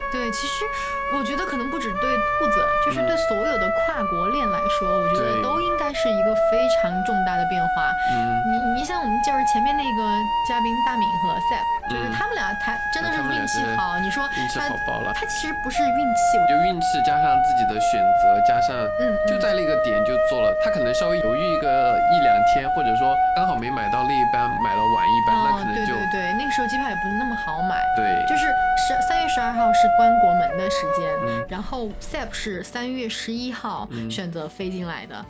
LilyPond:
\new Staff \with { instrumentName = "flute" } { \time 4/4 \tempo 4 = 61 cis''2 d''4 e''4 | d''2 e''4 fis''4~ | fis''4 gis''4 ais''2 | gis''1 |
f''4 fis''4 f''4 dis''4~ | dis''2 f''4 fis''4 | gis''4 ais''4 gis''2 | fis''2 f''4 cis''4 | }